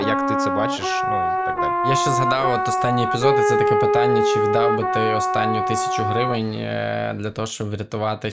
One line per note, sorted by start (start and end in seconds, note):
0.00 0.80 C#4
0.81 1.56 F#4
1.56 2.36 F4
2.41 3.20 F#4
3.20 4.80 G#4
4.80 6.40 F#4